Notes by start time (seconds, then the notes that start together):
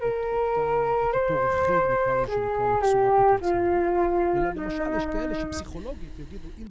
0.00 A#4
1.12 C5
2.27 G#4
2.80 G4
3.40 F4
4.54 D#4